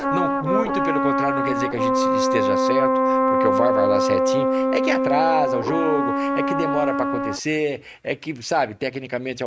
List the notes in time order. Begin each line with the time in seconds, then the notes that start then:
0.00 C#4
0.43 C4
0.67 C#4
1.75 C4
5.68 C#4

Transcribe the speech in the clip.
Não, muito pelo contrário, não quer dizer que a gente esteja certo, porque o VAR vai lá certinho. É que atrasa o jogo, é que demora para acontecer, é que, sabe, tecnicamente é